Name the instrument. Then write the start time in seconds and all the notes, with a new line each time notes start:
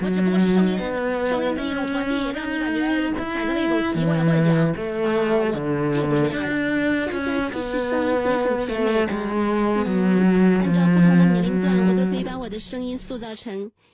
cello
0.00 F#3
0.78 B3
1.56 C#4
2.34 D#4
3.18 E4
3.94 E3
4.76 A3
5.53 D3
6.31 D4
7.11 C#4
7.52 B3
8.68 A3
9.10 G#3
9.85 F#3
10.64 F3
11.45 F#3